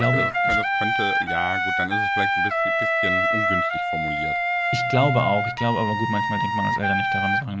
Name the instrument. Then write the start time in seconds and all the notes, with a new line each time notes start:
trumpet
0.00 E5
0.33 F5
0.63 G5
1.26 F#5
1.90 G5
2.50 E5
3.70 F5
5.56 A#5
6.81 G5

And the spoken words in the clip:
glaube, das, das, könnte, ja, gut, dann ist es vielleicht ein bisschen, bisschen ungünstig formuliert. Ich glaube auch, ich glaube aber gut, manchmal denkt man als Eltern nicht daran, Sachen